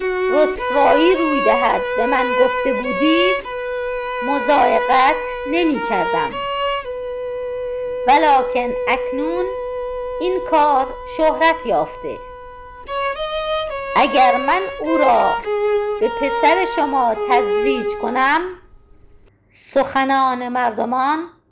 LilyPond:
\new Staff \with { instrumentName = "violin" } { \time 4/4 \tempo 4 = 105 fis'4 b'4 cis''4 b'4~ | b'4 cis''4 b'2~ | b'2 ais'4 cis''4 | b'1~ |
b'1~ | b'2~ b'8 cis''8 dis''4 | cis''2 c''8 ais'8 gis'4 | ais'2 gis'2 | }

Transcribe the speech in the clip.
رسوایی روی دهد به من گفته بودید مزایقت نمی کردم. ولکن اکنون این کار شهرت یافته. اگر من او را به پسر شما تزویج کنم سخنان مردمان